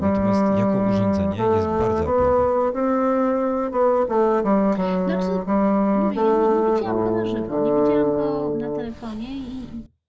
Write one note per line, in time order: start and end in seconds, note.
0.00 1.36 G3
1.37 2.04 A3
2.04 2.72 B3
2.73 3.71 C4
3.71 4.05 B3
4.08 4.43 A3
4.43 4.76 G3
4.76 5.45 F#3
5.45 6.14 G3
6.14 6.82 A3
6.82 7.48 A2
7.48 8.84 D3